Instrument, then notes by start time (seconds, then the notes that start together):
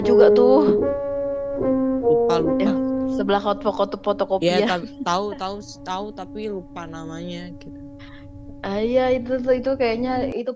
tuba
0.01 G#3
0.80 C#4
1.61 C4
2.02 A#3
2.45 C4
3.23 C#4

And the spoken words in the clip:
juga tuh lupa lupa yang sebelah foto ya fotokopian. ta- tahu tahu tahu tapi lupa namanya gitu Ah, iya itu itu kayaknya itu